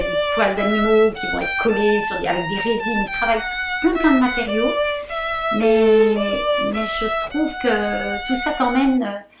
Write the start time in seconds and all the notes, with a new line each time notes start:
0.00 D5
0.56 E5
1.15 F#5
1.40 G5
1.68 A5
2.25 A#5
2.79 A5
3.07 G5
3.36 F#5
3.95 E5
4.23 F#5
4.47 D5
5.09 E5
5.61 A4
6.15 D5
6.73 E5
7.30 F#5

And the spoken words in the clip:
y a des poils d'animaux qui vont être collés sur des- avec des résines. Il travaille plein plein de matériaux. Mais, mais je trouve que tout ça t'emmène euh,